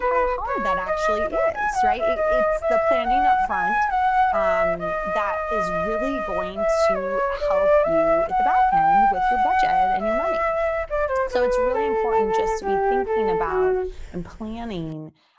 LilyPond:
\new Staff \with { instrumentName = "flute" } { \time 4/4 \tempo 4 = 138 b'4 cis''4 dis''4 e''8 gis''8 | fis''8 e''8 dis''4 e''4 fis''4 | gis''4 fis''4 e''4 dis''4~ | dis''2. e''4 |
cis''4 d''4 e''4 fis''4 | g''4 fis''2 e''4~ | e''4 d''8 c''8 b'4 a'4~ | a'4 g'4 a'4 fis'4 | }